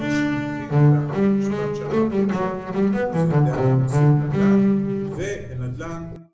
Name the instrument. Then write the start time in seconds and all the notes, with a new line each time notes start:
double bass
0.00 D4
0.70 D3
1.13 G3
1.50 G#3
1.91 A3
2.10 G3
2.32 F#3
2.73 G3
2.93 B3
3.12 E3
3.31 D3
3.56 C3
3.91 D3
4.32 G3